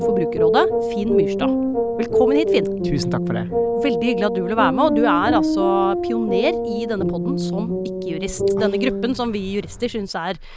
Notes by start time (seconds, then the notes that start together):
0.00 A#3
0.36 A3
0.70 A#3
1.08 G3
1.39 C4
1.74 A#3
2.11 A3
2.45 G3
2.79 F3
3.51 A#3
4.57 C4
4.86 D4
5.25 D#4
5.58 F4
6.27 A#3
7.00 F3
7.68 F#3
8.38 G3